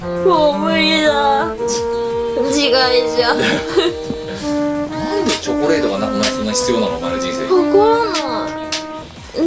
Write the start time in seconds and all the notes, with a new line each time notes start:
0.01 F3
0.50 G3
1.04 A3
1.56 A#3
2.59 D#3
4.40 D4
4.89 D#4
5.44 D4
5.95 C4
6.47 B3
7.00 C4
7.53 D4
8.00 D#4